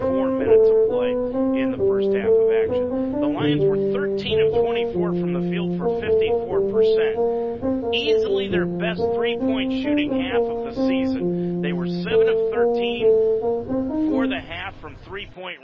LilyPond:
\new Staff \with { instrumentName = "tuba" } { \time 4/4 \tempo 4 = 134 c'4 a4 b4 c'4 | g4 a4 b8 c'8 d'8 d8 | g4. a8 ais4 f4~ | f4 ais8 a8 ais8 g8 a4 |
ais4 c'8 ais8 a8 g8 f4 | ais4 c'4 d'8 c'8 ais4 | c'4 f2 a4 | ais4 a4 ais8 c'8 dis'8 c'8 | }